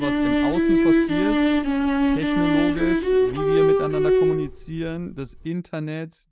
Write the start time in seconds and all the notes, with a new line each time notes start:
0.00 D4
0.54 E4
1.08 D4
1.64 C#4
2.20 D4
2.77 E4
3.02 F#4
3.35 G4
3.90 F#4